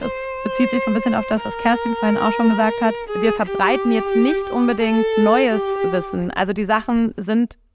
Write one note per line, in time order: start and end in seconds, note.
0.00 1.36 C5
1.36 3.06 A#4
3.06 3.41 G#4
3.46 4.79 G4
4.79 5.48 A4
5.50 6.19 G4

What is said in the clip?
Es bezieht sich so ein bisschen auf das, was Kerstin vorhin auch schon gesagt hat. Wir verbreiten jetzt nicht unbedingt neues Wissen. Also die Sachen sind